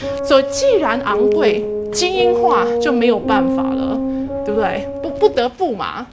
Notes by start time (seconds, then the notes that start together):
0.00 C#4
1.07 G#3
2.13 A#3
3.23 C4
4.26 C#4